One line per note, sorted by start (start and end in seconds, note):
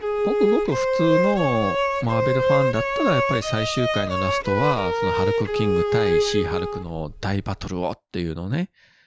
0.00 0.68 G#4
0.71 1.35 C5
1.35 2.04 C#5
2.09 2.73 C5
2.73 3.42 C#5
3.42 4.09 D#5
4.09 4.43 C#5
4.44 4.76 B4
4.76 5.44 A#4
5.46 6.82 G#4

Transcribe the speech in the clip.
ごくごく普通のマーベルファンだったら、やっぱり最終回のラストは、そのハルクキング対シーハルクの大バトルをっていうのをね、